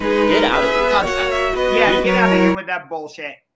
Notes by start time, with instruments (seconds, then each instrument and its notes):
0.00 cello G#3, viola D#4, violin G#4 B4
0.27 violin A#4
0.51 cello C#4, viola G#4, violin B4 E5
0.74 cello B3
1.01 cello A#3, viola F#4, violin C#5 F#5
1.30 violin E5
1.54 cello B3, violin B4 D#5
2.03 cello F#3, violin A#4 C#5
2.30 viola E4